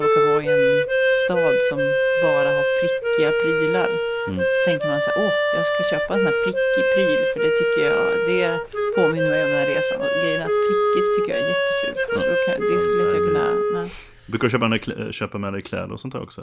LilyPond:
\new Staff \with { instrumentName = "clarinet" } { \time 4/4 \tempo 4 = 138 a'4 b'4 c''4 b'4 | c''2. ais'4~ | ais'2 c''4 d''4~ | d''2 ais'4 c''4~ |
c''4 ais'2. | gis'8 ais'8 c''2 cis''4 | gis'2 cis''4. c''16 ais'16 | c''4 gis'2. | }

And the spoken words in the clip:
råkar vara i en stad som bara har prickiga prylar. Så tänker man så här, åh, jag ska köpa en sån här prickig pryl för det tycker jag, det påminner mig om den här resan. Och grejen är att prickigt tycker jag är jättefult. Så då kan, det skulle inte jag kunna, nej. Brukar du köpa, med, klä- köpa med dig kläder och sånt där också?